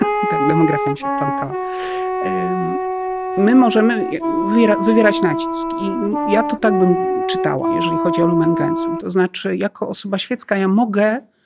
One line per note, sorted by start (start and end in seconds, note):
0.00 0.95 G#4
0.97 1.46 C#4
1.46 4.15 F#4
4.15 6.09 E4
6.09 6.58 D4
6.59 7.55 F#4
7.55 9.01 E4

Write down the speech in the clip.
tak, demografia mi się wplątała, my możemy wywierać nacisk. I ja to tak bym czytała, jeżeli chodzi o Lumen Gentium. To znaczy, jako osoba świecka, ja mogę